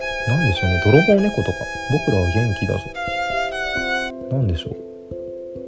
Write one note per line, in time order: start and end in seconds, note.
0.00 0.55 G#5
0.55 1.14 G5
1.17 2.94 G#5
2.94 3.51 F5
3.51 4.10 F#5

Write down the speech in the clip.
何でしょうね？泥棒猫とか。僕らは元気だぞ。何でしょう？